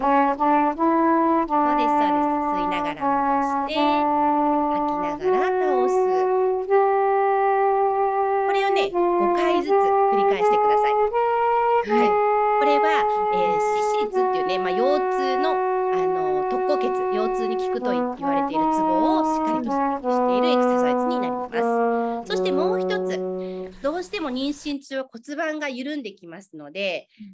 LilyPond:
\new Staff \with { instrumentName = "saxophone" } { \time 4/4 \tempo 4 = 81 cis'8 d'8 e'4 d'2 | cis'4 d'2 fis'4~ | fis'4 g'2. | f'4 g'4 gis'4 ais'4 |
gis'2. fis'4~ | fis'1 | b8 cis'8 dis'4. cis'8 b4~ | b4 ais4 fis2 | }